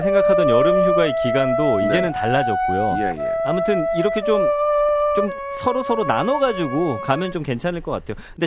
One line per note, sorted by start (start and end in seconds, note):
0.00 1.05 D5
1.05 2.08 E5
2.08 3.13 F#5
3.16 4.21 E5
4.21 5.26 D5
5.26 7.37 C#5